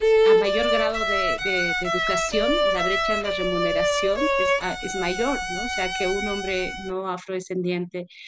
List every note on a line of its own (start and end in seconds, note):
0.00 0.44 A4
0.44 0.90 D5
0.94 1.38 E5
1.38 1.84 F#5
1.84 2.30 E5
2.31 2.77 D5
2.77 3.23 E5
3.24 4.15 D5
4.15 4.60 C#5
4.60 6.91 F#5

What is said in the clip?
a mayor grado de, de, educación, la brecha en la remuneración es, es mayor, ¿no? O sea, que un hombre no afrodescendiente